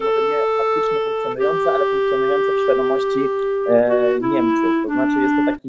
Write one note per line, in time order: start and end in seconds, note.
0.00 1.37 A4
1.37 3.81 G4
3.87 4.20 F#4
4.20 4.86 E4
4.86 5.56 D4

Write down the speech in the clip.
może nie faktycznie funkcjonujące, ale funkcjonujące w świadomości e, Niemców. To znaczy jest to taki